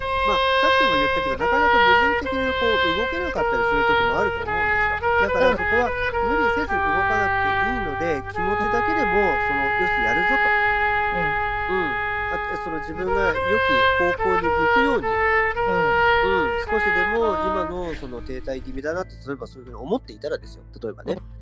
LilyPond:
\new Staff \with { instrumentName = "oboe" } { \time 4/4 \tempo 4 = 108 c''2~ c''8 ais'4. | c''2 ais'2 | gis'4 ais'8 b'8 gis'8 b'8 ais'4 | g'2. gis'4~ |
gis'1~ | gis'2.~ gis'8 ais'8 | c''4. a'8 ais'4 a'4 | ais'2 gis'4 dis'4 | }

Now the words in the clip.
まあ、さっきも言ったけど、なかなか物理的にこう動けなかったりする時もあると思うんですよ。だかうん。らそこは無理せず動かなくていいので、気持ちだけでも、そのよし、やるぞと。うん。うん。あその自分が良き方向に向くように、うん。うん、少しでも今のその停滞気味だなって、例えばそういうふうに思っていたらですよ、例えばね、